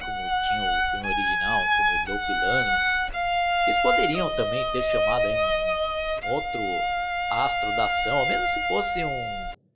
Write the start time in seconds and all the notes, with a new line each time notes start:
0.00 F#5
1.03 G#5
2.06 F#5
3.13 F5
4.14 D#5
6.21 F5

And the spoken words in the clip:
como tinha o filme original, como o Dolph Lundgren que eles poderiam também ter chamado aí um, um outro astro da ação, ou mesmo se fosse um,